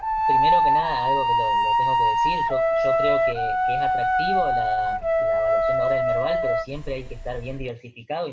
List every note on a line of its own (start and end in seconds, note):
0.00 0.82 A5
0.82 2.48 A#5
2.49 3.32 E5
3.34 5.00 F#5
5.01 6.67 E5